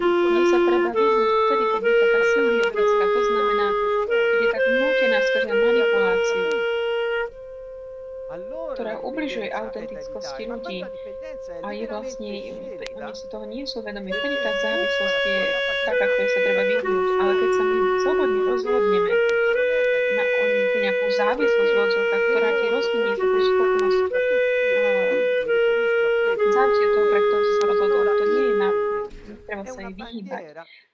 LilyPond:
\new Staff \with { instrumentName = "clarinet" } { \time 4/4 \tempo 4 = 66 f'4 a'4 ais'4 gis'4~ | gis'8 ais'8 c''4 ais'2 | c''1~ | c''2.~ c''8 cis''8~ |
cis''4. b'4 fis'4.~ | fis'8 gis'8 ais'8 b'2 ais'8~ | ais'4. fis'4 b'4. | ais'4 gis'2. | }